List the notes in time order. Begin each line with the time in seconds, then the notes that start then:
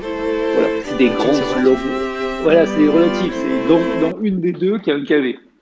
0.00 A3 E4 A4 C5
0.83 B3 D4 G4 D5
1.63 C4 E5
2.46 G3 B3 D5
2.90 F4
3.27 A3 C4 E4 C5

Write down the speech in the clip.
Voilà, c'est des grands. Voilà, c'est relatif. C'est dans, dans une des deux qui a un KV